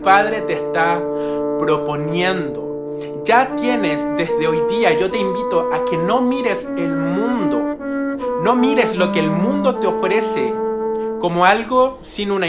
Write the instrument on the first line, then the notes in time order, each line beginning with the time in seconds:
bassoon
0.00 D3
3.47 D4
4.26 A#3
5.08 B3
6.61 C#4
7.37 D4
7.78 C#4
8.18 B3
8.55 A3
8.95 G3
9.72 A3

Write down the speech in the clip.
Padre te está proponiendo. Ya tienes desde hoy día, yo te invito a que no mires el mundo, no mires lo que el mundo te ofrece como algo sin una